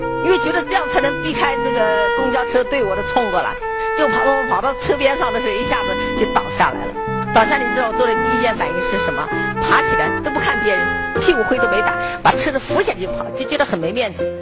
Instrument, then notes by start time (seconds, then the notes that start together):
oboe
0.00 A#4
0.65 B4
1.32 A#4
2.64 B4
3.60 A4
4.62 B4
6.94 A4
7.25 G#4
7.90 A4
8.58 B4
9.25 G#4
9.54 A4
10.23 G#4
11.21 F#4
11.55 F4